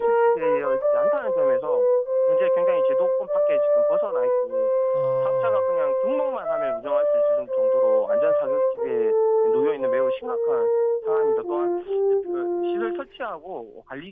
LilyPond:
\new Staff \with { instrumentName = "horn" } { \time 4/4 \tempo 4 = 147 ais'4 b'8 c''8 d''4 c''4 | b'4 c''2. | d''2 b'4 c''4~ | c''2.~ c''8. e''16~ |
e''8. d''4. c''4. d''16~ | d''8. c''8. ais'16 a'2~ a'16 | c''4 ais'2 a'4 | f'4 g'4 f'2 | }